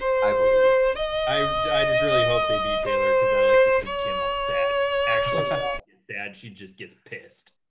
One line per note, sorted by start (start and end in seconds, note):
0.00 0.95 C5
0.95 2.85 D#5
2.85 3.82 C5
3.85 5.79 C#5